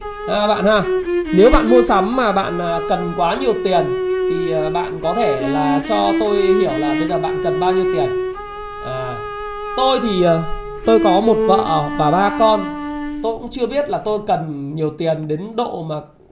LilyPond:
\new Staff \with { instrumentName = "viola" } { \time 4/4 \tempo 4 = 144 gis'2 fis'8 f'8 dis'4 | f'8 fis'8 gis'2. | fis'1 | gis'4 cis'4 dis'8 e'8 fis'4 |
dis'4 fis'2. | gis'1~ | gis'2 e'4 a4 | d'1 | }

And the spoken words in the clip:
À, bạn ha. Nếu bạn mua sắm mà bạn ờ, cần quá nhiều tiền thì bạn có thể là cho tôi hiểu là bây giờ bạn cần bao nhiêu tiền. À, tôi thì tôi có một vợ và ba con. Tôi cũng chưa biết là tôi cần nhiều tiền đến độ mà